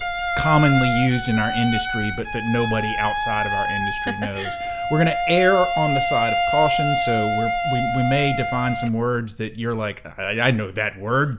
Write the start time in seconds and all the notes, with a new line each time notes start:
0.00 F5
1.09 F#5
2.24 G#5
4.44 F5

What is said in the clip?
commonly used in our industry, but that nobody outside of our industry knows. we're going to err on the side of caution, so we're we, we may define some words that you're like, I, I know that word.